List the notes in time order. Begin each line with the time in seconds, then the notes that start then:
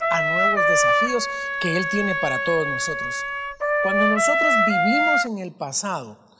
0.00 E5
0.56 D5
1.07 C#5
3.60 D5
4.16 E5
4.69 F5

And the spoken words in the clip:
a nuevos desafíos que Él tiene para todos nosotros. Cuando nosotros vivimos en el pasado,